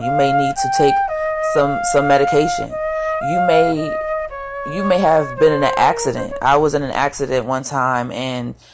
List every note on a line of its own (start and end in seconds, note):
0.00 0.54 F5
0.55 1.08 G5
1.08 1.59 D#5
1.59 2.66 F5
2.69 3.20 D#5
3.20 3.74 F5
3.75 4.28 D#5
4.29 5.36 C#5
5.36 5.87 C5
5.87 6.14 A#4
6.15 6.28 C5
6.28 6.42 C#5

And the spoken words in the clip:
You may need to take some some medication you may you may have been in an accident. I was in an accident one time and